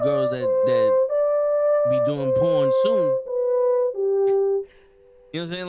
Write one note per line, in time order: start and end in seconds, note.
0.00 0.36 D5
0.39 1.09 C5
1.09 2.16 D5
2.17 3.24 C5
3.26 3.94 B4
3.94 4.65 G4